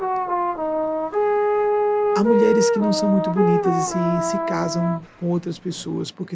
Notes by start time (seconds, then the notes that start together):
0.00 F#4
0.28 F4
0.56 D#4
1.12 G#4
2.24 A#4
2.80 D#4
3.36 G#4
3.63 F#4
3.89 E4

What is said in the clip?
Há mulheres que não são muito bonitas e se, se casam com outras pessoas porque